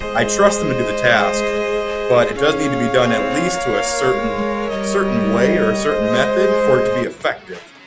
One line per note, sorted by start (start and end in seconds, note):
0.00 2.35 G#3
0.00 3.53 G#4
0.00 2.34 C5
0.00 2.35 D#5
2.35 2.94 C#4
2.35 5.88 C#5
2.35 4.68 F5
2.94 3.52 C4
3.53 4.12 A#3
3.53 5.88 A#4
4.12 4.70 G#3
4.68 5.88 G3
4.68 7.03 D#5
5.88 7.04 G#3
5.88 7.04 G#4
5.88 7.04 C5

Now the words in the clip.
I trust them to do the task, but it does need to be done at least to a certain certain way or a certain method for it to be effective.